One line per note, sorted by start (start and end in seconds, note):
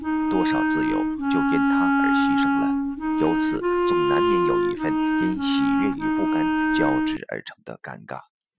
0.00 1.17 D#4
1.17 2.97 C#4
2.97 3.57 D#4
3.59 4.76 F4
4.76 5.35 D#4
5.35 5.95 C#4
5.97 7.17 D#4